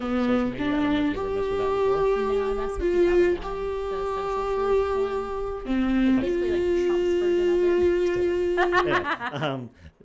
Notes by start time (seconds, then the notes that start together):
0.00 B3
0.58 D4
1.14 G4
2.80 F4
3.42 G4
5.65 C4
6.22 F4